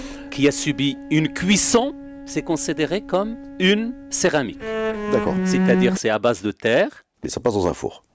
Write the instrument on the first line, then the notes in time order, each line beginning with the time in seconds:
cello
0.00 C#4
4.60 A3
4.94 G#3
5.27 F#3